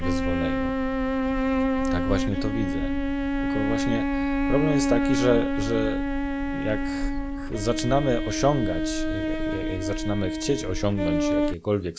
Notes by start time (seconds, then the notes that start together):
0.00 C4
2.32 C#4
7.53 D#4
10.96 D4